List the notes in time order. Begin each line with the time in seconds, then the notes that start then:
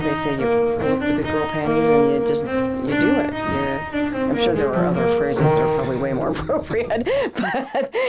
0.00 D#4
0.39 A#3
0.81 C4
1.01 D4
1.24 D#4
1.64 A#3
2.46 C4
2.90 D4
3.31 D#4
3.92 D4
4.12 C4
4.33 A#3
4.54 G#3
4.74 F3
4.95 A#3
5.40 D#3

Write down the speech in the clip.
they say? You pull up the big girl panties and you just you do mm-hmm. it. You, mm-hmm. I'm sure there are other phrases that are probably way more appropriate, but